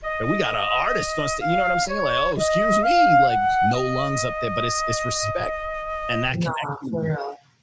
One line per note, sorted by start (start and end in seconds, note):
0.02 1.40 D#5
1.40 1.87 F5
1.87 2.34 C#5
2.37 2.83 D#5
2.83 3.28 F5
3.28 3.73 F#5
3.73 6.30 D#5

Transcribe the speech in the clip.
we got an artist on stage. You know what I'm saying? Like, oh, excuse me, like no lungs up there, but it's it's respect, and that Nah, connection, for real.